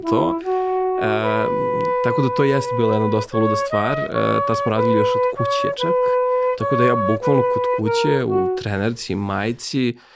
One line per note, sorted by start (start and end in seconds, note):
0.00 0.41 E4
0.41 1.21 F#4
1.21 3.27 B4
3.30 3.69 C#5
3.69 4.10 D#5
4.11 4.73 C#5
4.74 5.34 B4
5.34 5.75 C#5
5.77 6.57 B4
6.57 7.19 C#5
7.20 7.81 B4
7.81 8.22 A#4
8.24 8.65 F#4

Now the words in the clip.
to. E, tako da to jeste bila jedna dosta luda stvar. E, ta smo radili još od kuće čak. Tako da ja bukvalno kod kuće u trenerci, majci,